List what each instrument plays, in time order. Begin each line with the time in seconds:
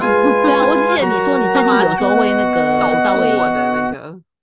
0.00 tuba G#3, trombone F4, horn B4, trumpet G#5
1.00 tuba F#3, trombone F#4, horn A#4, trumpet A#5
1.97 tuba B3, horn D#5, trumpet F#5